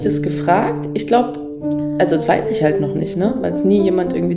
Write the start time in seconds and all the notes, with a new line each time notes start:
0.00 D3
1.61 D4
2.14 A#3
2.42 A3
2.67 G3
3.23 C4
3.50 D4
3.77 E4
4.05 C4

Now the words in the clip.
das gefragt. Ich glaube, also das weiß ich halt noch nicht, ne, weil es nie jemand irgendwie